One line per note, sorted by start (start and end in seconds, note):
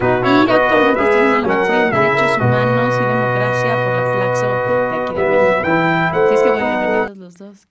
0.00 0.46 B2
0.00 0.22 D#4
0.00 0.47 F#4
0.00 0.22 B4
0.22 0.46 E4
0.22 0.46 C#5
0.47 0.71 B3
0.47 0.95 F#4
0.47 1.43 B4
0.47 0.95 D#5
0.71 0.95 A#3
0.95 1.43 G#3
0.95 1.43 G#4
0.95 1.43 E5
1.43 1.91 F#3
1.43 1.67 C#4
1.43 1.92 A#4
1.43 1.91 F#5
1.68 1.92 D#4
1.91 2.40 C#3
1.91 2.39 E4
1.91 2.14 G#4
1.91 2.39 E5
2.14 2.38 A#4
2.39 4.66 B2
2.39 5.15 F#4
2.39 6.11 B4
2.39 5.15 D#5
4.66 5.14 B3
5.16 5.39 G3
5.16 5.64 B3
5.16 5.63 E5
5.39 5.63 F#3
5.63 6.11 E3
5.63 6.59 E4
5.63 6.11 G5
6.12 6.59 A3
6.12 6.60 C5
6.12 7.08 F#5
6.59 7.07 B3
6.59 7.07 D#4
6.59 6.84 B4
6.84 7.08 A4